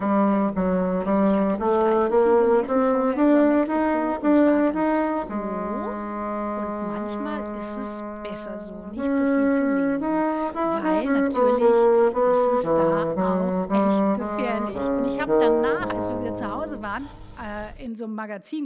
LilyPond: \new Staff \with { instrumentName = "bassoon" } { \time 4/4 \tempo 4 = 114 g4 fis4 g4 a4 | ais4 c'4 d'4 dis'4 | d'4 dis'4 gis2~ | gis1~ |
gis4 cis'2 dis'4 | e'8 dis'8 cis'8 b8 ais4 b4 | e4 fis4 g4 gis4 | cis4 dis4 gis,2 | }